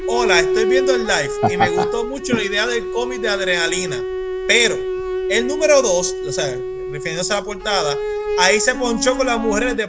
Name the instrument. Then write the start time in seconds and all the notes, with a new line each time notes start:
viola
0.00 F#4
1.04 G#4
2.17 F#4
7.60 G#4
8.72 C#4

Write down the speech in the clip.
hola, estoy viendo el live y me gustó mucho la idea del cómic de adrenalina, pero el número dos, o sea, refiriéndose a la portada, ahí se ponchó con las mujeres de